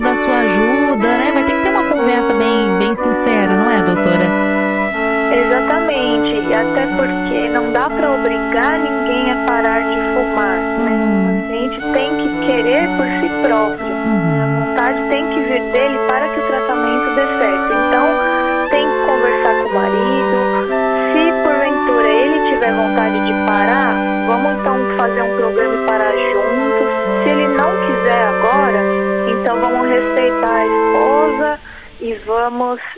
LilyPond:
<<
  \new Staff \with { instrumentName = "trumpet" } { \time 4/4 \tempo 4 = 61 d''4 e''4 fis''4 d''4 | e''2 fis''2 | e''1 | fis''2 e''2~ |
e''4 fis''4 g''4 a''4 | ais''4 a''2 g''4~ | g''4 d''4 e''2 | d''2 e''4 c''4 | }
  \new Staff \with { instrumentName = "flute" } { \time 4/4 a'4. b'8 cis''4 fis'4 | b'4 a'2.~ | a'1~ | a'1 |
cis''4 d''2 c''4 | b'4 e''4 d''8 a'8 b'4~ | b'2 c''2~ | c''2 b'4 a'4 | }
  \new Staff \with { instrumentName = "clarinet" } { \time 4/4 fis'4 e'4 cis'4 d'4~ | d'4 cis'4 d'2 | cis'1 | d'2 cis'2 |
a'2 d'8 e'8 fis'4 | g'2 fis'4 d'4~ | d'4 g'2 a'4~ | a'4 g'4 e'2 | }
  \new Staff \with { instrumentName = "bassoon" } { \time 4/4 d'4 cis'4 ais4 b8 a8 | g4 a4 d8 e8 fis8 d8 | a1 | d8 e8 fis8 d8 a2~ |
a4 d'8 cis'8 b4 a4 | g4 c'4 d'4 g4~ | g2 c'8 b8 a8 g8 | fis4 g4 gis4 a4 | }
>>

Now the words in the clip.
da sua ajuda, né? Vai ter que ter uma conversa bem, bem sincera, não é, doutora? Exatamente, e até porque não dá para obrigar ninguém a parar de fumar, né? uhum. O paciente tem que querer por si próprio, uhum. né? A vontade tem que vir dele para que o tratamento dê certo. Então, tem que conversar com o marido. Se porventura ele tiver vontade de parar, vamos então fazer um programa e parar juntos. Se ele não quiser agora, então vamos respeitar a esposa e vamos